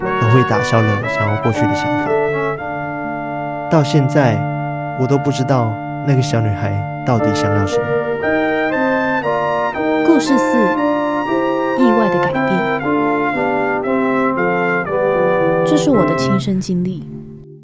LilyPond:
<<
  \new Staff \with { instrumentName = "trumpet" } { \time 4/4 \tempo 4 = 117 cis''4 d''4 e''8 fis''16 g''16 fis''4 | e''4 f''2.~ | f''1~ | f''1 |
g''4 a''4 ais''4 g''4 | a''4 ais''2 a''4 | g''4 f''2 e''4 | f''4 d''2 e''4 | }
  \new Staff \with { instrumentName = "horn" } { \time 4/4 ais'4 b'4 a'2~ | a'1~ | a'1~ | a'2 d''2 |
dis''2 d''4 ais'4 | c''4 d''4 c''2~ | c''8 ais'8 a'4 g'2 | a'4 g'2. | }
  \new Staff \with { instrumentName = "trombone" } { \time 4/4 fis'2 e'4 d'4~ | d'8 cis'8 d'2.~ | d'1~ | d'2 a'4 ais'4~ |
ais'4 c''4 f'4 dis'4 | f'2 g'4 f'4 | e'4 f'4 d'4 c'4~ | c'4 b2 c'4 | }
  \new Staff \with { instrumentName = "tuba" } { \time 4/4 fis4 b4 cis'4 d'4 | a4 d2.~ | d1~ | d2 d'4 ais4 |
dis'4 c'4 ais4 dis'4~ | dis'4 d'4 e'4 f'4 | c'4 d'4 b4 c'4 | f4 g8 f8 e4 d8 c8 | }
>>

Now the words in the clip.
都会打消了想要过去的想法。到现在，我都不知道那个小女孩到底想要什么。故事四：意外的改变。这是我的亲身经历。